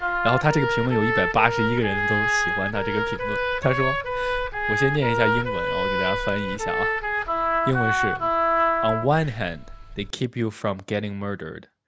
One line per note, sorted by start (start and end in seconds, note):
0.00 0.43 F4
0.43 0.88 A#4
0.90 1.35 A4
1.35 1.80 A#4
1.82 2.73 G#4
2.73 3.18 A#4
3.18 3.61 B4
3.61 4.04 C#5
4.04 4.50 B4
4.52 4.97 G#4
5.01 5.44 A#4
5.44 6.58 B4
6.59 7.01 A4
7.01 7.24 G#4
7.26 7.72 E4
7.73 8.19 F#4
8.19 9.10 E4